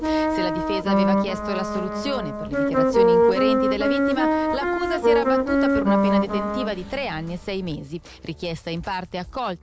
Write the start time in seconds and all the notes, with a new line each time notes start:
0.00 D#4
0.84 G3
1.25 G#3
2.50 C#4
2.73 C4
2.92 A#3
3.34 C4
3.79 C#4
4.16 D#4
4.59 F4
5.02 A#3
5.23 C4
5.44 C#4
5.83 G3
6.28 G#3